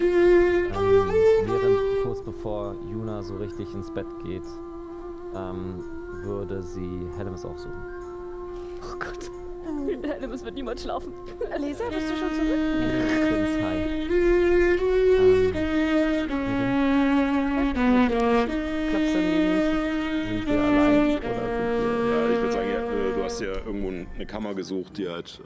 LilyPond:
\new Staff \with { instrumentName = "viola" } { \time 4/4 \tempo 4 = 82 f'4 g'8 a'8 g'4 f'4~ | f'1~ | f'1~ | f'1~ |
f'16 dis'2. f'8.~ | f'16 fis'4 dis'4 cis'4.~ cis'16~ | cis'16 b8 ais8 dis'2~ dis'8. | d'4 ais2. | }